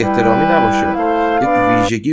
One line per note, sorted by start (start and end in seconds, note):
0.00 0.95 G3
0.00 1.42 E4
0.00 0.96 B4
0.00 0.94 G5
0.94 1.42 A3
0.94 1.40 C5
0.94 1.89 F5
1.40 1.89 B3
1.40 1.89 D4
1.40 1.88 D5